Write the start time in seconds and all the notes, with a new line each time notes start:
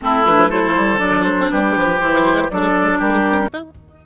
0.01 A3 C4 E4 A4
0.25 D4 B4
0.49 E4 A4 C5
0.76 G3
0.97 F#3 D4 D5
1.23 C5
1.50 G3 G4 B4
1.76 F3
1.99 E3 E4 C5
2.50 F#3 D4 A4 D5
2.99 G3 G4 A#4